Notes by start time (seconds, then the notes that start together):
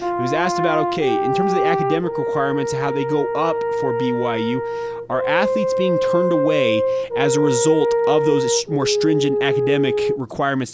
0.00 F4
0.99 G4
2.03 A#4
5.10 C5
7.10 A#4
8.67 G#4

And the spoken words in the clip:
He was asked about okay, in terms of the academic requirements, and how they go up for BYU are athletes being turned away as a result of those more stringent academic requirements